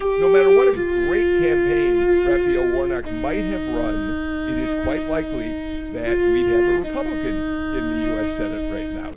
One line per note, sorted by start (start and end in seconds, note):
0.00 0.74 G4
0.75 3.03 F4
3.04 6.06 D#4
6.06 6.81 F4
6.83 9.11 D#4